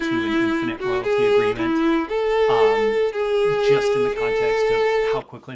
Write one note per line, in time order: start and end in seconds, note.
0.00 0.78 E4
0.80 1.03 F#4
1.03 1.55 G#4
1.57 2.08 E4
2.08 3.12 A4
3.12 4.15 G#4
4.15 5.20 A4